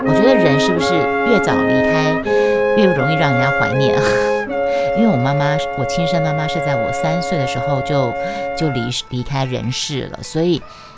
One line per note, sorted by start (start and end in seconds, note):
0.00 0.74 C4
0.00 0.75 D#4
0.00 2.22 G#4
0.00 0.78 D#5
0.75 1.49 C#4
0.75 1.48 C#4
0.75 1.48 F5
1.48 2.22 C4
1.48 2.21 D#4
1.48 2.22 D#5
2.21 2.96 G#3
2.21 8.88 G#4
2.21 2.98 C5
2.21 2.98 G#5
2.96 3.70 C#4
2.96 3.69 C#5
2.96 3.72 F5
3.69 4.46 G#3
3.69 4.43 C5
3.69 4.46 G#5
4.46 8.90 C#4
4.46 8.90 C#5
4.46 8.91 F5